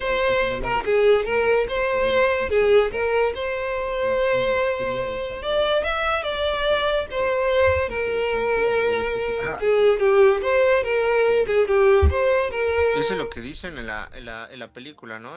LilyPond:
\new Staff \with { instrumentName = "violin" } { \time 4/4 \tempo 4 = 144 c''4. ais'8 gis'4 ais'4 | c''2 gis'4 ais'4 | c''1~ | c''4 d''4 e''4 d''4~ |
d''4 c''2 ais'4~ | ais'2. gis'4 | g'4 c''4 ais'4. gis'8 | g'4 c''4 ais'2 | }